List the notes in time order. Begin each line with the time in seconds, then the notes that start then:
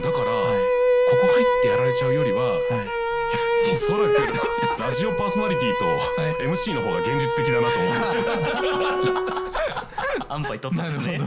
0.00 B4
2.85 A#4
3.80 G#4
4.29 A#4
4.77 B4
6.66 A#4
8.58 F#4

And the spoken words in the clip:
だから、ここ入ってやられちゃうよりは、おそらく ラジオパーソナリティと MC の方が現実的だなと思って。安牌取ったんですね。